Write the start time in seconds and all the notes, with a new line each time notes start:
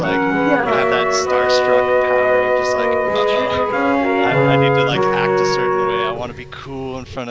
0.00 F#3 C#4 A#4 F#5
0.30 G#3 B4
0.61 A#3 F#4 C#5 E5
1.24 B3 B4 D#5
2.76 A#3
3.08 G#3 G#4
3.72 C#4 F5
3.99 F#4 A#4
4.30 C#3 G#4 B4
4.92 F#3 F#4 A#4 C#5